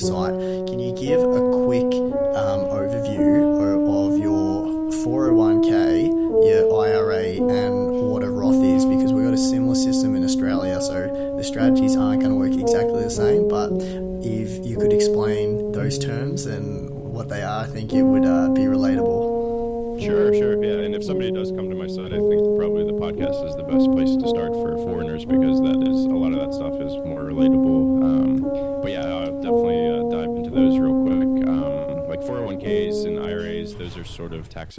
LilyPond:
\new Staff \with { instrumentName = "tuba" } { \time 4/4 \tempo 4 = 57 fis4 b4 cis'4 d'4 | dis'4 e'4 a4 b4 | c'2 cis'4 c'4 | ais8 gis8 fis4 gis4 cis4~ |
cis4 c'4 ais4 gis4 | fis4 gis4 cis'8 c'8 ais4 | c'4 cis'4 c'4 cis'4 | ais4 c'4 cis'4 gis4 | }